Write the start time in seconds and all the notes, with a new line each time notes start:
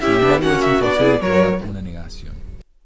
0.00 C#4 E4 G4 E5
0.20 B3 D4
0.41 A#3 C#4 F#4 F#5
0.61 E5
0.80 B3 D4 D5
0.98 E4 G#4
1.20 F#3 F#4 A#4 C#5